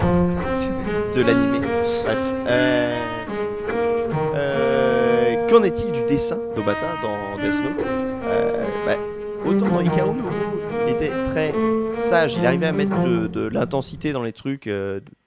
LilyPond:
\new Staff \with { instrumentName = "double bass" } { \time 4/4 \tempo 4 = 146 f4 c'4 gis4 cis'4 | ais4 c'4 d'4 dis'4 | gis4 ais4 dis4 ais4~ | ais1 |
dis'2 d'4 c'4 | ais4 gis2 g8 f8 | dis4 gis4 ais4 c'4 | a4 ais4 f4 g8 f8 | }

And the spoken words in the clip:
de l'animé. Bref. Euh, euh, Qu'en est-il du dessin d'Obata dans Death Note? Euh, bah, Autant dans Ikaru no Go, il était très sage, il arrivait à mettre de, de l'intensité dans les trucs euh, de,